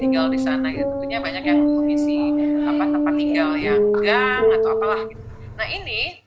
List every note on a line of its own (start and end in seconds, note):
0.00 0.72 C4
0.76 1.43 C#4
1.43 3.60 D4
3.62 4.34 G#3
4.37 5.09 A3